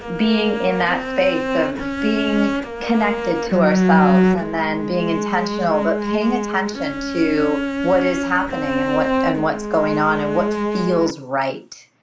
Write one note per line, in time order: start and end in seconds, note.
0.00 0.87 A#3
0.87 1.74 C4
1.79 2.62 C#4
2.62 3.49 A#3
3.51 4.38 F#3
4.38 6.74 G#3
6.74 8.48 C#4
8.50 9.35 C4
9.35 11.09 G#3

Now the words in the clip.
being in that space of being connected to ourselves and then being intentional, but paying attention to what is happening and what and what's going on and what feels right.